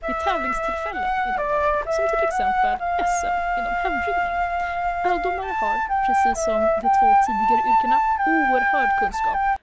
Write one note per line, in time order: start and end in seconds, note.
0.02 0.93 E5
0.93 1.37 F#5
1.37 1.83 D5
1.85 2.30 E5
2.30 2.77 F#5
2.79 5.42 F5
5.42 5.88 A5
5.88 6.34 G5
6.35 6.81 E5
6.82 7.25 G5
7.25 8.17 A5
8.17 9.09 G5
9.12 9.33 A5
9.33 9.56 G5